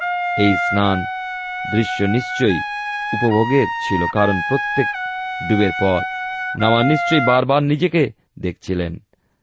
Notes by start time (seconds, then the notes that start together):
0.00 F5
0.83 F#5
2.47 G#5
3.30 A#5
4.15 G#5
4.93 F#5
6.59 F5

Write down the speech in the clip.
এই স্নান দৃশ্য নিশ্চয়ই উপভোগের ছিল, কারণ প্রত্যেক ডুবের পর নামা নিশ্চয়ই বারবার নিজেকে দেখছিলেন।